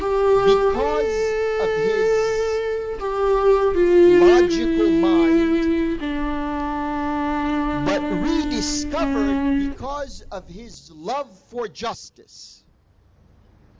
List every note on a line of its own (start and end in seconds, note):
0.00 0.74 G4
0.74 2.99 A4
2.99 3.74 G4
3.74 4.49 F4
4.49 5.99 E4
6.00 8.97 D4
8.97 9.72 C#4